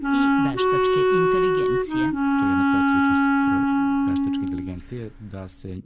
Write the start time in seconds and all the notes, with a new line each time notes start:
0.00 C#4
0.53 F#4
1.86 D#4
2.11 C#4